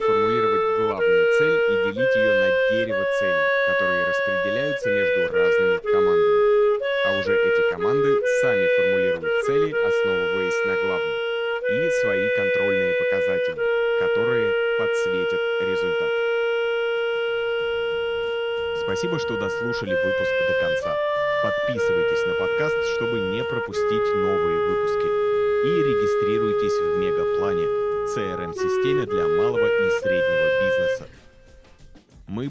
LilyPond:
\new Staff \with { instrumentName = "clarinet" } { \time 4/4 \tempo 4 = 62 a'4 ais'4 c''4 cis''4~ | cis''4 b'8 ais'8 gis'4 cis''8 ais'8 | gis'8 b'4 ais'16 gis'16 ais'2 | b'2 ais'2~ |
ais'1~ | ais'8 c''4 d''4 ais'4.~ | ais'8 gis'2.~ gis'8~ | gis'4. fis'8 gis'8 ais'8 c''4 | }